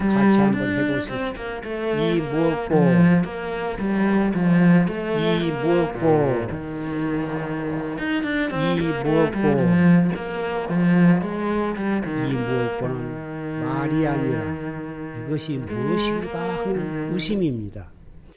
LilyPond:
\new Staff \with { instrumentName = "cello" } { \time 4/4 \tempo 4 = 111 g4 d'4 c'8 ais8 a4 | ais4 f4 ais4 g4 | f4 a4 ais4 ais,4 | dis2~ dis8. dis'8 d'8 c'16~ |
c'16 ais8 a8 g8 f4 ais4 f16~ | f8. gis4 g8 dis8 ais4 dis16~ | dis1~ | dis4 gis4 ais4 dis4 | }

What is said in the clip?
같이 한번 해보십시다. 이 무엇고 이 무엇고 이 무엇고 이 무엇고는 말이 아니라 이것이 무엇인가 하는 의심입니다.